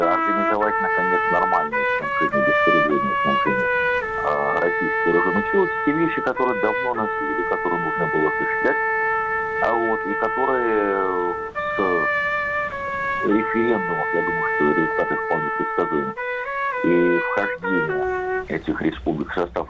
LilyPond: \new Staff \with { instrumentName = "trumpet" } { \time 4/4 \tempo 4 = 104 e'4 a'2 b'8 cis''8 | d''4 cis''4 b'4 a'4~ | a'2. b'4 | a'1~ |
a'1 | d''2 cis''4 a'4~ | a'1 | b'8 cis''8 b'4. ais'8 fis'4 | }